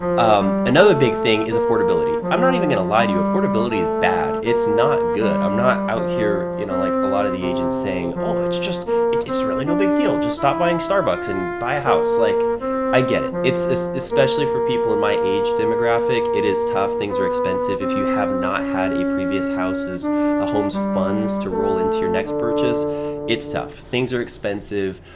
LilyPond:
\new Staff \with { instrumentName = "bassoon" } { \time 4/4 \tempo 4 = 81 f8 g8 a4 ais4 f4 | g4 a4 ais4 g4 | f4 c'4 c4 f4 | ais8 c'8 d'4 e'4 f'4 |
ais4 c'4 f4 ais4~ | ais2. b4 | c'4 cis'2 d'4 | g4 a4 d2 | }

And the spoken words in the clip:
um, another big thing is affordability. I'm not even going to lie to you. Affordability is bad. It's not good. I'm not out here, you know, like a lot of the agents saying, "Oh, it's just, it, it's really no big deal. Just stop buying Starbucks and buy a house." Like, I get it. It's, it's especially for people in my age demographic. It is tough. Things are expensive. If you have not had a previous house's a home's funds to roll into your next purchase, it's tough. Things are expensive.